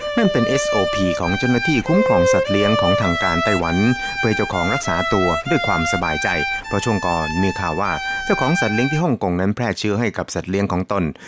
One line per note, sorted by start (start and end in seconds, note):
0.00 1.20 D5
1.22 1.82 G5
1.85 2.45 C5
2.45 3.01 D5
3.01 3.61 E5
3.62 4.52 G5
4.52 4.82 F5
4.83 5.43 E5
5.45 6.01 F5
6.01 6.61 G5
6.64 7.84 A5
7.84 9.02 G5